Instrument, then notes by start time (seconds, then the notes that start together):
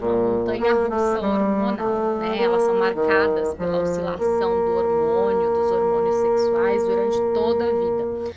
bassoon
0.00 A#2
0.60 A#3
0.89 A3
1.20 G3
1.77 A3
2.37 A#3
2.94 D#3
3.58 F3
4.18 A#3